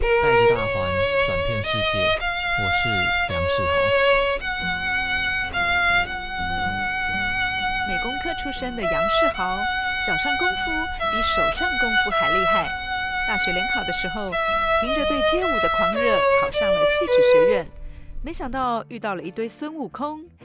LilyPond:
\new Staff \with { instrumentName = "violin" } { \time 4/4 \tempo 4 = 109 ais'4 cis''2 dis''4 | f''2 cis''2 | fis''2 f''4 fis''4~ | fis''1 |
e''4 fis''2. | e''4 fis''4 e''4 fis''4~ | fis''2 e''4 dis''4 | e''4 cis''4 d''4 b'4 | }